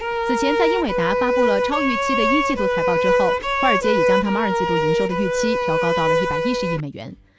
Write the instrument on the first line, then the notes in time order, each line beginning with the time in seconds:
violin
0.00 A#4
0.88 B4
1.71 C#5
2.55 B4
3.42 C#5
3.81 B4
4.24 A#4
5.09 B4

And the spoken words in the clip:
此前，在英伟达发布了超预期的一季度财报之后，华尔街也将他们二季度营收的预期调高到了一百一十亿美元。